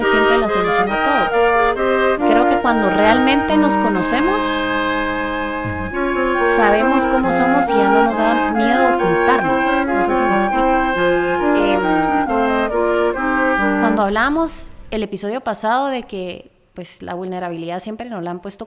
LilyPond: <<
  \new Staff \with { instrumentName = "flute" } { \time 4/4 \tempo 4 = 137 dis''4. f''8 g''4 f''4 | dis''4 f''4 g''2 | ais''4 gis''2.~ | gis''2~ gis''8 g''4.~ |
g''8 f''4 g''4 gis''4 f''8~ | f''8 g''2 f''8 g''4~ | g''4 gis''4. f''8 g''4 | f''8 dis''8 d''4 c''4 ais'4 | }
  \new Staff \with { instrumentName = "oboe" } { \time 4/4 ais'4 c''8 d''8 dis''4 d''4 | c''4 ais'2.~ | ais'4 c''2.~ | c''4. cis''2 c''8 |
ais'8 gis'4 ais'4 c''4 gis'8~ | gis'8 cis''4 c''4 gis'8 cis''4 | c''2 ais'2 | c''4 ais'4 g'2 | }
  \new Staff \with { instrumentName = "clarinet" } { \time 4/4 g'4 gis'4 ais'4. gis'8 | g'4 f'4 dis'2~ | dis'1~ | dis'4. f'2 e'8~ |
e'8 c'4 cis'4 dis'4 cis'8 | f'4. e'4 f'4. | e'4 f'2 dis'8 d'8 | c'4 f'4 dis'4 d'4 | }
  \new Staff \with { instrumentName = "bassoon" } { \time 4/4 dis'4 gis4 dis4 ais4 | c'4 d'4 dis'2 | g4 gis2.~ | gis4. cis'8 c'8 ais4 c'8~ |
c'8 f4 ais4 gis4 cis'8 | c'8 ais4 c'8 cis'4 c'8 g8 | c'4 f4 d'4 dis'4 | a4 ais4 c'4 g4 | }
>>